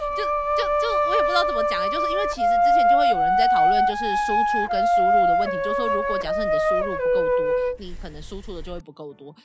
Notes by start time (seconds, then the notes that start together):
0.00 D5
2.36 F5
3.13 F#5
3.89 G#5
4.68 F5
5.45 C#5
6.25 D#5
6.81 C#5
6.98 B4